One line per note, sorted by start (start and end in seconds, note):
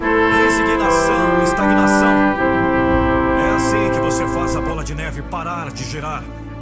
0.00 0.78 A3
0.00 1.57 E4
0.00 0.79 A4
0.00 1.58 C5
0.79 1.16 E3
0.79 4.74 G4
1.16 1.56 F3
1.56 2.35 G3
1.56 2.35 D4
1.56 2.37 B4
2.35 4.72 C3
2.35 4.72 E4
2.35 4.74 C5